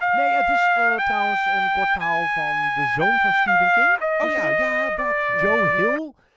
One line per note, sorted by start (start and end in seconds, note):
0.00 0.98 F5
0.98 1.98 G5
2.00 3.00 G#5
3.00 3.47 G5
3.47 3.97 F5
4.00 4.97 D#5
4.97 5.97 D5